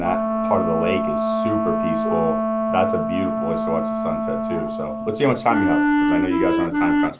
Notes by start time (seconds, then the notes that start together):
0.00 A3
5.49 D4
6.28 E4
6.70 D4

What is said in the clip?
that part of the lake is super peaceful. That's a beautiful place to watch the sunset too. So let's see how much time you have, because I know you guys are on a time crunch,